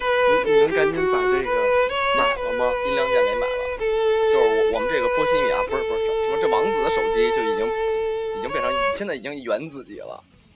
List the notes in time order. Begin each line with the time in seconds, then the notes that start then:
0.00 B4
0.44 A4
0.70 G4
0.96 F#4
1.44 B4
1.89 C#5
2.36 B4
3.79 A4
4.73 B4
5.68 A4
8.48 C#5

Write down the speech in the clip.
你你能赶紧把这个买了。吗？音量键给买了。就是我我们这个波西米亚不是不是什么这王子的手机就已经已经变成现在已经原子级了，